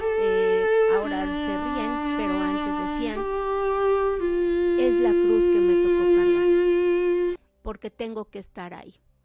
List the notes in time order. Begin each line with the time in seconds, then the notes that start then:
0.00 A4
1.03 D4
3.15 G4
4.20 F4